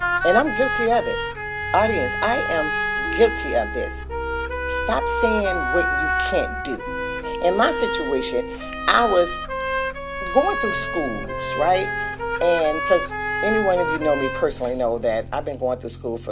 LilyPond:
\new Staff \with { instrumentName = "oboe" } { \time 4/4 \tempo 4 = 133 f'8 fis'8 gis'4 ais'4 gis'4~ | gis'1~ | gis'4 ais'4 b'4 ais'4 | fis'2. b'4 |
ais'2. dis''4~ | dis''4 c''4 cis''2~ | cis''4 c''4 gis'4 ais'8 b'8 | cis''4 gis'4. ais'8 c''4 | }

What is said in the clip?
And I'm guilty of it. Audience, I am guilty of this. Stop saying what you can't do. In my situation, I was going through schools, right? And because any one of you know me personally know that I've been going through school for